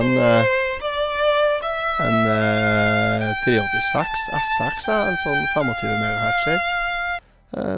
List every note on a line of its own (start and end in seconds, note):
0.00 0.79 C5
0.80 1.60 D5
1.62 2.39 E5
2.39 3.19 F5
3.20 3.99 G5
3.99 4.79 A5
4.83 5.60 G5
5.60 7.19 F5